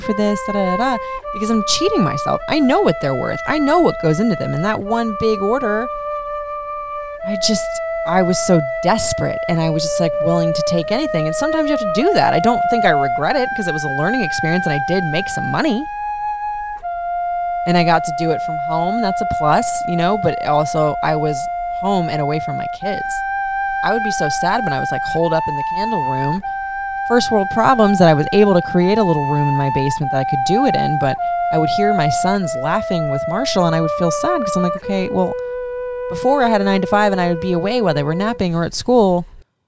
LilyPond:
\new Staff \with { instrumentName = "flute" } { \time 4/4 \tempo 4 = 50 c''4 d''4 e''2 | d''2 e''2 | d''4 dis''4 f''4 g''4~ | g''4 gis''4 f''2~ |
f''2. g''4~ | g''4 a''4 g''2 | a''4 g''4 f''4 e''4 | d''4 b'2. | }